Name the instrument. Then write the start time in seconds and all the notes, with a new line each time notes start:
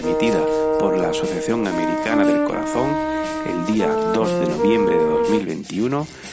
bassoon
0.01 D#3
1.68 D#4
2.08 D4
2.51 D#4
3.78 A3
4.19 F3
4.56 A#3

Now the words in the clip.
emitida por la Asociación Americana del Corazón el día 2 de noviembre de 2021,